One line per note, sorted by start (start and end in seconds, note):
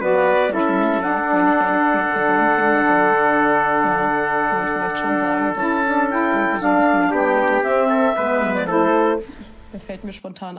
0.00 0.52 B3
0.00 0.49 F#4
0.00 0.52 B4
0.00 0.53 D5
0.49 1.03 C#4
0.49 1.01 E4
0.49 7.10 A4
0.49 1.01 E5
1.01 2.06 D4
1.01 5.58 D4
1.01 5.54 F#5
2.07 5.04 D3
5.04 5.54 D4
5.54 6.58 C#4
5.54 5.84 E4
5.54 6.07 A5
5.85 6.10 D4
6.10 6.59 E4
6.10 6.61 G5
6.59 7.62 D4
6.59 7.11 D4
6.59 7.12 F5
7.10 7.62 B3
7.10 7.88 G4
7.10 7.63 G5
7.62 8.14 C4
7.62 8.16 C4
7.62 8.54 E5
7.89 8.15 A4
8.16 8.68 G#3
8.16 8.68 B3
8.16 8.66 B4
8.54 8.67 D5
8.66 9.20 A3
8.66 9.19 E4
8.66 9.18 A4
8.66 9.20 C5